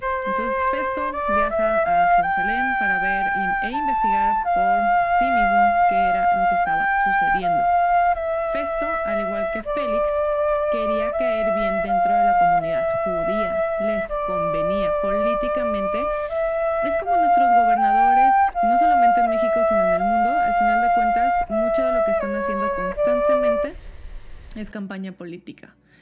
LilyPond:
\new Staff \with { instrumentName = "flute" } { \time 4/4 \tempo 4 = 81 c''4. d''8 e''8 f''8 g''4~ | g''4 a''4 f''2~ | f''4 g''4 f''4 e''4~ | e''4 d''2 e''4 |
f''4 e''2 d''4~ | d''2 e''4 f''4 | g''4 f''4 e''4 f''4~ | f''4 e''4 cis''4 d''4 | }